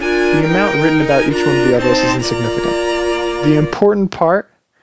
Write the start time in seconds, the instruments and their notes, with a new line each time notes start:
0.00 cello D4, viola F4, violin A#4 G#5
0.42 viola D#4, cello D#4, violin G5
1.08 violin G#5
1.29 cello D4, viola F4, violin A#5
1.76 cello C4, viola D#4, violin C5 A5
2.18 cello A#3, viola F4, violin D5 A#5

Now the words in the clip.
the amount written about each one of the Avos is insignificant. The important part